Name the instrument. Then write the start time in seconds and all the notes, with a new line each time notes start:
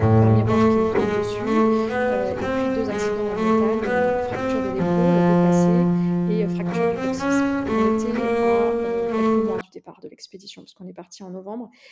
double bass
0.00 A2
0.47 A3
0.98 G#3
1.45 A3
1.89 B3
2.41 C4
2.90 G#3
3.36 A3
3.85 B3
4.34 C4
4.78 F3
6.72 A#3
6.96 C4
7.18 C#4
7.68 A3
8.16 A#3
9.12 A3